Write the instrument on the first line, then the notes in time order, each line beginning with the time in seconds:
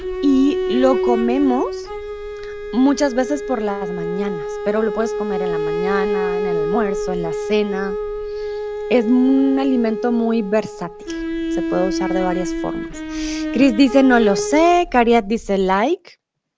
viola
0.00 F#4
1.85 G#4
11.06 E4
12.92 D#4
13.85 G#4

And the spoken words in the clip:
y lo comemos muchas veces por las mañanas, pero lo puedes comer en la mañana, en el almuerzo, en la cena. Es un alimento muy versátil, se puede usar de varias formas. Chris dice, no lo sé, Cariat dice like,